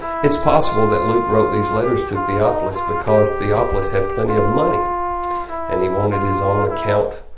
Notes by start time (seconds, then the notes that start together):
0.00 E4
0.62 F4
1.82 G4
2.14 F4
2.42 D#4
2.74 F4
3.05 G4
4.27 F4
5.48 E4
6.11 F4
6.69 E4